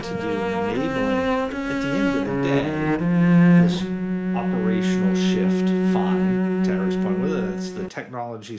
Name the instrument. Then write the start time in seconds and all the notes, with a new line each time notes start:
cello
0.00 A#3
0.75 C4
1.51 C#4
2.26 C#3
2.63 D#3
2.99 F3
3.79 F#3